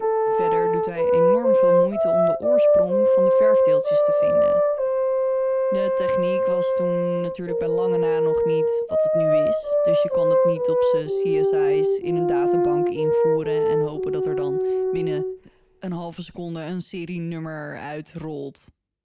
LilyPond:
\new Staff \with { instrumentName = "horn" } { \time 4/4 \tempo 4 = 125 a'2 b'4 c''4 | e''4 d''4 c''2 | d''2 c''2~ | c''2.~ c''8 ais'8~ |
ais'2~ ais'8 dis''4. | d''4 c''4 b'4 g'4~ | g'4 f'2 ais'4 | a'4 fis'2. | }